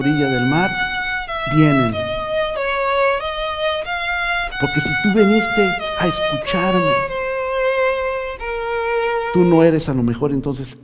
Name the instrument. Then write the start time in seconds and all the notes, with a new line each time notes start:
violin
0.00 F#5
1.27 E5
1.92 D#5
2.56 C#5
3.20 D#5
3.85 F5
4.51 F#5
5.16 F5
5.79 D#5
6.45 C#5
7.08 C5
8.39 A#4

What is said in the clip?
orilla del mar, vienen. Porque si tú viniste a escucharme, Tú no eres a lo mejor entonces